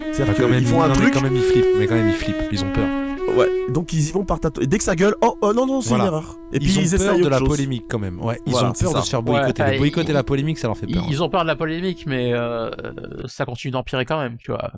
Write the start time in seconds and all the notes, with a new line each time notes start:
0.00 D#4
0.63 C#4
1.26 F#4
1.88 E4
2.20 D#4
2.55 C#4
3.17 F#4
3.80 E4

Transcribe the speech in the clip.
C'est-à-dire Bah, qu'ils font un non, mais truc. quand même, ils flippent. Mais quand même, ils flippent. Ils ont peur. Ouais. Donc ils y vont par tâtonnement. Et dès que ça gueule, oh, oh non non, c'est Voilà. une erreur. Et ils puis ont ils peur de la chose. polémique quand même. Ouais, ils Voilà, ont peur de se faire boycotter. le boycott ils- et la polémique, ça leur fait peur. hein. Ils ont peur de la polémique, mais euh, ça continue d'empirer quand même, tu vois.